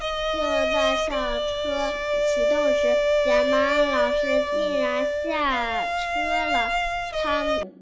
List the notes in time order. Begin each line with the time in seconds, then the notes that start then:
0.00 D#5
1.11 D5
5.50 F5
7.12 D#5